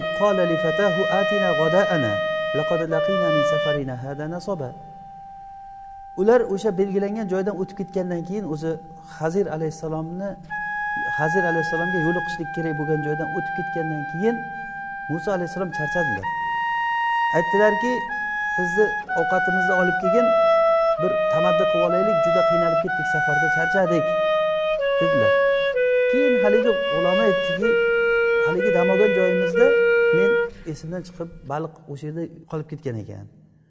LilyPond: \new Staff \with { instrumentName = "clarinet" } { \time 4/4 \tempo 4 = 63 dis''2. d''4 | g''1~ | g''2. gis''4~ | gis''4 g''2.~ |
g''8 gis''8 ais''2 gis''4 | fis''4 e''4 dis''4 e''4 | fis''4 dis''4 cis''4 b'4 | cis''4 ais'4 b'4 ais'4 | }